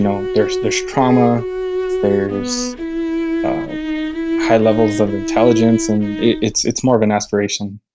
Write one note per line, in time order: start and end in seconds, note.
0.00 0.91 F#4
0.91 1.38 G#4
1.38 2.29 F#4
2.29 2.75 B3
2.78 3.68 E4
3.68 4.13 D#4
4.13 4.59 E4
4.60 5.06 D#4
5.07 6.00 E4
6.00 6.46 D#4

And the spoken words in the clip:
know there's there's trauma there's uh, high levels of intelligence and it, it's it's more of an aspiration